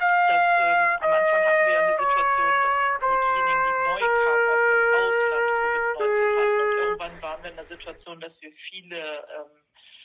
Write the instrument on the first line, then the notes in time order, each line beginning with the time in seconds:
trumpet
0.00 F5
1.01 D#5
1.98 C#5
3.01 C5
4.00 A#4
5.99 G#4